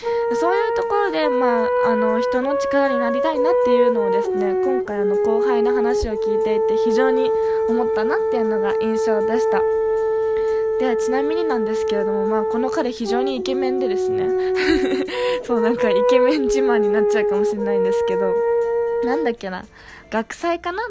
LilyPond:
\new Staff \with { instrumentName = "horn" } { \time 4/4 \tempo 4 = 99 ais'2 b'2 | cis''4. b'4 ais'8 fis'4 | gis'2 a'2~ | a'1~ |
a'1~ | a'4. g'8 fis'2~ | fis'4 b'8 ais'8 b'4 gis'4~ | gis'4 ais'2. | }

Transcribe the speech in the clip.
そういうところで、まあ、あの人の力になりたいなっていうのをですね今回あの後輩の話を聞いていて非常に思ったなっていうのが印象でした。でちなみになんですけれども、まあ、この彼非常にイケメンでですね。そうなんかイケメン自慢になっちゃうかもしれないんですけど。なんだっけな、学祭かな？